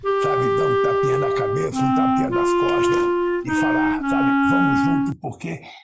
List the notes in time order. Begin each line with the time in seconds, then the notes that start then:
0.03 G4
1.71 C4
2.29 F4
3.45 D#4
3.99 C#4